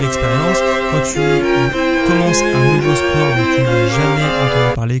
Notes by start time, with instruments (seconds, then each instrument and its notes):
0.00 cello C4, viola G4, violin C5 E5
1.14 cello C#4, viola F4, violin G#4 F5
1.41 violin A#4 G5
1.70 cello C4, viola E4, violin C5
1.97 cello A#3
2.24 cello G#3, viola F4, violin G#5
2.80 cello A#3, violin C#5 G5
3.35 cello C4, viola E4, violin C5
3.65 cello C#4, viola F4, violin F5
3.90 viola G4, violin A#4
4.19 cello C4, viola G#4, violin D5
4.48 cello B3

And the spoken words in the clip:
l'expérience. Quand tu commence un nouveau sport dont tu n'as jamais entendu parler,